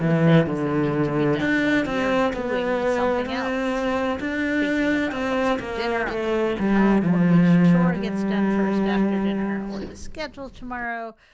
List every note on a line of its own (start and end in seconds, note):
0.00 0.46 E3
0.46 1.39 D3
1.39 1.85 D4
1.85 2.32 C4
2.33 3.25 B3
3.25 4.19 C4
4.20 5.11 D4
5.11 5.58 C4
5.59 6.06 A#3
6.09 6.56 A3
6.59 7.02 G3
7.02 7.93 F3
7.93 9.81 G3